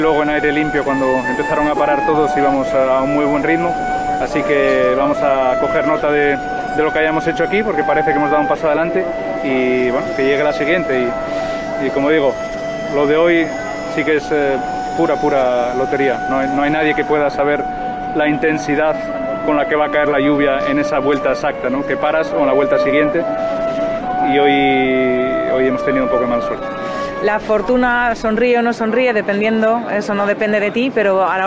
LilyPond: \new Staff \with { instrumentName = "flute" } { \time 4/4 \tempo 4 = 70 fis''4 a''4 gis''8 fis''8 e''4 | fis''4 d''4 e''4 fis''4~ | fis''4 g''4 e''2~ | e''1~ |
e''8 fis''2.~ fis''8~ | fis''2 e''4 d''4~ | d''4 cis''4 d''4 e''4 | fis''4 e''4 d''4 cis''4 | }